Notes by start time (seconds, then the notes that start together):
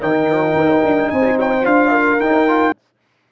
0.00 D#3 D#4 A#4 G5
0.54 D#4
0.84 D4
1.09 C4 C5 G#5
1.40 G5
1.64 D4 F4 F5
1.91 A#4
2.19 D#4 G5
2.47 F4